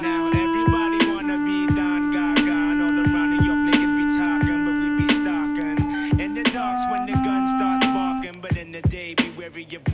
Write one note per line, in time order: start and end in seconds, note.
0.00 1.18 E4
1.19 6.48 D4
6.51 7.07 B3
7.07 8.25 C4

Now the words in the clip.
Now everybody wanna be Don Gaga and all around New York niggas be talking, but we be stalking. In the darks when the gun starts barking, but in the day be wary of